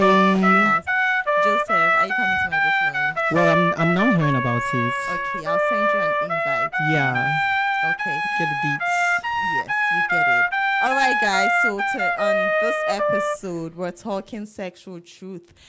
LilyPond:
\new Staff \with { instrumentName = "trumpet" } { \time 4/4 \tempo 4 = 143 d''4 e''4 fis''4 d''4 | e''4 fis''4 g''4 fis''8 e''8 | d''4 e''8 d''8 cis''2~ | cis''4 d''2 e''4 |
fis''4 g''2 gis''4~ | gis''4 f''4 ais''4 gis''4 | f''4 g''4 gis''4 f''4 | g''8 f''8 dis''2 d''4 | }